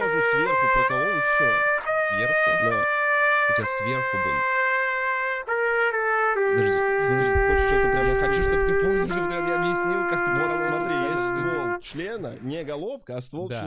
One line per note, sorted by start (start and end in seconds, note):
0.00 0.45 A#4
0.45 0.89 C5
0.89 1.80 D5
1.86 2.70 D#5
2.70 3.61 D5
3.62 5.44 C5
5.47 5.92 A#4
5.92 6.36 A4
6.36 9.08 G4
9.09 11.82 F4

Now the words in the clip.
кожу сверху проколол и все. Сверху? Да. У тебя сверху был... Подожди. Подожди, хочешь это прямо я хочу, обсуждать? чтобы ты понял, чтобы ты мне объяснил, как ты Вот смотри, есть да, ствол члена, не головка, а ствол Да.